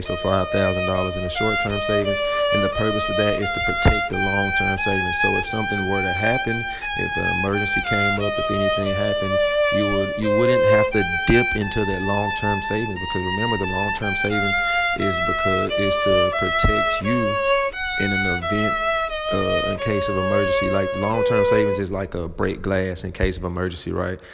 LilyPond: \new Staff \with { instrumentName = "violin" } { \time 4/4 \tempo 4 = 88 dis''2 f''8 dis''8 d''4 | dis''4 f''4 g''4 gis''4 | g''2 gis''4 g''8 f''8 | dis''4 d''2 c''4 |
g''4 a''2 ais''4 | a''8 g''8 f''4 e''4 d''4 | e''4 cis''4 fis''4 e''4 | dis''4 cis''2 b'4 | }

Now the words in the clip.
So $5,000 in the short term savings. And the purpose of that is to protect the long term savings. So if something were to happen, if an emergency came up, if anything happened, you, would, you wouldn't have to dip into that long term savings because remember, the long term savings is because is to protect you in an event uh, in case of emergency. Like the long term savings is like a break glass in case of emergency, right?